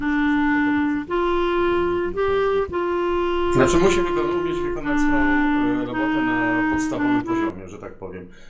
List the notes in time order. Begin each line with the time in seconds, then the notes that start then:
0.00 D4
1.07 F4
2.13 G4
2.70 F4
4.80 D4
5.90 D#4
6.95 D4
7.24 E4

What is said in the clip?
musi być na tyle dobry, żeby, żeby nie, nie popełniać głupot. Znaczy musi umieć wykonać swoją e, robotę na podstawowym poziomie, że tak powiem.